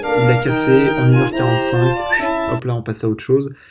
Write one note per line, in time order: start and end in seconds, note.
0.00 0.45 A#3
0.00 0.43 D4
0.00 1.30 A#4
0.00 0.46 F5
0.45 0.86 D#3
0.45 1.09 D#4
0.45 1.11 G5
0.86 1.29 D#4
1.10 1.31 F4
1.10 1.32 G#5
1.31 1.73 E4
1.31 1.73 G4
1.31 1.95 C5
1.31 1.75 A#5
1.73 2.16 F4
1.73 2.59 A5
1.95 2.17 D5
2.18 2.59 C#4
2.18 2.59 E4
2.18 2.59 E5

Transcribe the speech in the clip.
Il l'a cassé en 1h45. Hop là, on passe à autre chose.